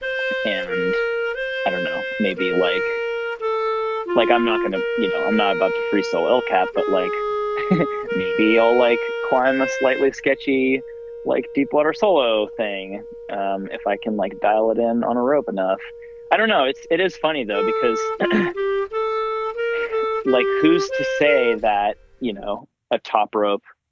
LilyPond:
\new Staff \with { instrumentName = "clarinet" } { \time 4/4 \tempo 4 = 89 c''4 ais'4 c''4. ais'8~ | ais'4 a'4 f'4 ais'4~ | ais'2 gis'2 | ais'2 c''4 ais'4~ |
ais'1~ | ais'1~ | ais'2 a'4 f'8 g'8 | a'4 ais'8 a'8 g'4 c''8 ais'8 | }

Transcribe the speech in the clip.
and i don't know maybe like like i'm not gonna you know i'm not about to free solo el cap but like maybe I'll like climb a slightly sketchy like deep water solo thing um, if I can like dial it in on a rope enough. I don't know. It's it is funny though because like who's to say that you know a top rope